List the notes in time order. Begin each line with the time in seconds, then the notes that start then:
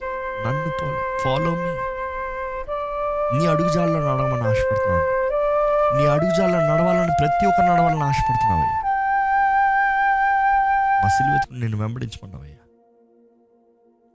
0.00 C5
2.67 D5
4.44 C5
5.29 D5
6.18 E5
7.06 F5
7.95 A5
8.82 G5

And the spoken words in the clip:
నన్ను పోలే ఫాలో మీ నీ అడుగుజాల్లో నడవమని ఆశపడుతున్నావు నీ అడుగుజాల్లో నడవాలని ప్రతి ఒక్కరు నడవాలని ఆశపడుతున్నావయ్యా. మా సిలువ నేను వెంబడించమన్నావయ్యా.